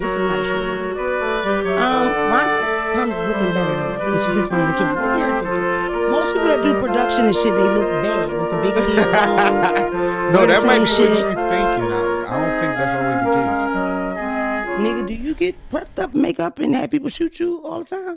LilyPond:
<<
  \new Staff \with { instrumentName = "flute" } { \time 4/4 \tempo 4 = 127 cis''2 d''4. e''8 | fis''4. e''2 d''8~ | d''4. c''2~ c''8~ | c''8 d''4 dis''4 f''4 d''8~ |
d''8 dis''4 d''2 f''8~ | f''4 c''4 d''4 dis''4 | f''4 cis''4 dis''4 f''4~ | f''4 dis''2 cis''4 | }
  \new Staff \with { instrumentName = "oboe" } { \time 4/4 ais'2 b'4. cis''8 | d''2~ d''8 c''4.~ | c''8 b'4 g'4 f'8 g'8 a'8~ | a'8 ais'2 c''4 ais'8~ |
ais'8 c''4 ais'2~ ais'8~ | ais'4 a'4 ais'2 | c''4 ais'4 gis'2 | ais'2 gis'2 | }
  \new Staff \with { instrumentName = "clarinet" } { \time 4/4 fis'2. g'4 | a'1~ | a'8 g'8 f'8 e'8 d'8 c'4 f'8~ | f'4. g'4 f'4.~ |
f'2~ f'8 g'4 f'8~ | f'2. g'4 | f'2 dis'4 cis'4~ | cis'2 c'4 f'4 | }
  \new Staff \with { instrumentName = "bassoon" } { \time 4/4 fis2 b8 a8 g8 fis8 | e8 d4 a4. g8 f8~ | f8 g4 c'4 a4 f8~ | f8 ais4 a8 g8 a4 ais8~ |
ais4 a8 ais8 a8 g8 f8 dis8 | d8 dis8 f4 ais4 a8 g8 | a4 ais4 c'4 cis'8 c'8 | ais8 gis8 fis4 gis4 cis4 | }
>>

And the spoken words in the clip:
This is my issue with Rhonda. Um, Rhonda comes looking better than me, and she sits behind the camera. It irritates me. Most people that do production and shit, they look bad with the big headphones. No, that might be same what shit. you thinking. I, I don't think that's always the case. Nigga, do you get prepped up, makeup, and have people shoot you all the time?